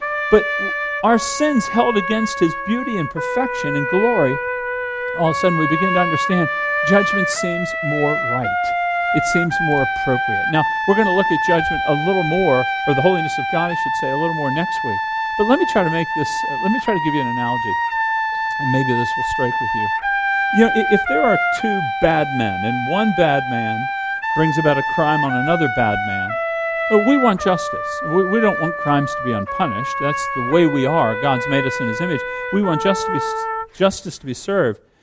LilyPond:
\new Staff \with { instrumentName = "trumpet" } { \time 4/4 \tempo 4 = 57 d''4 cis''2 b'4~ | b'4 cis''4 d''4 e''4 | f''4 g''4 a''4 g''4~ | g''4 a''2. |
ais''4 a''2 g''4 | f''8 g''2~ g''8 a''4 | fis''4 e''4 d''2 | cis''4 b'2 a'4 | }